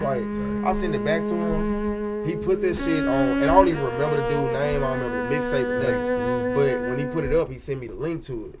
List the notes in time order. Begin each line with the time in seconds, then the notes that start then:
0.00 G#3
2.79 C#4
3.73 A#3
4.62 B3